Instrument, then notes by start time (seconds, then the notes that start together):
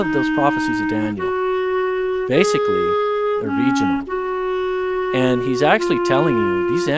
clarinet
0.00 D#4
1.16 F#4
2.31 G#4
3.44 C#4
4.06 F#4
5.76 F4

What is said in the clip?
of those prophecies of Daniel, basically, they're regional, and he's actually telling you these